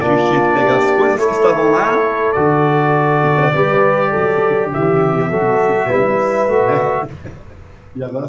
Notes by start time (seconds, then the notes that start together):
0.00 A#3 D4 F4 D5
0.59 G4
1.15 A3 E4 A4 C#5
2.32 D3 F#4 D5
3.53 G3 G4 B4
4.10 F#3 A4
4.71 E3 G4 E5
5.29 F#3 F#4 A4
5.87 G3 E4 B4
6.47 A3 F#4